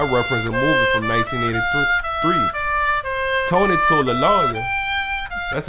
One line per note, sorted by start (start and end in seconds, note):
0.00 0.49 F5
0.52 1.01 C5
1.01 1.25 D5
1.25 1.50 E5
1.52 2.02 F5
2.02 2.53 E5
2.53 3.03 D5
3.03 3.54 C5
3.54 4.05 D5
4.05 4.54 E5
4.54 5.29 G5
5.29 5.55 F5